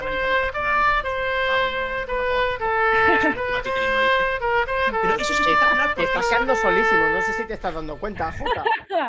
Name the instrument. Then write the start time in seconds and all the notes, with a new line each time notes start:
oboe
0.00 C5
0.53 D5
1.03 C5
2.07 B4
2.59 A4
3.36 B4
3.64 C5
4.40 A#4
4.66 C5
4.92 A4
5.18 D5
5.96 C5
6.19 A#4
6.46 A4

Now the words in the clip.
analizarlo, que al final no analice porque soy un vago y no, y no lo acabo haciendo. Un clip a Twitter y no lo hice. Pero eso es Te espectacular Te porque. estás es- quedando solísimo, no sé si te estás dando cuenta, Jota.